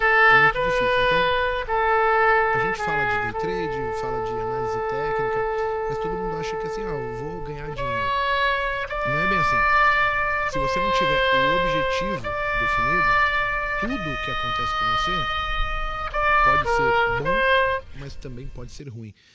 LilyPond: \new Staff \with { instrumentName = "oboe" } { \time 4/4 \tempo 4 = 108 a'4 b'2 a'4~ | a'4 gis'4 a'2~ | a'1~ | a'2 cis''2 |
d''2. c''4~ | c''2 d''2~ | d''4 dis''2.~ | dis''4 d''4 ais'4 c''4 | }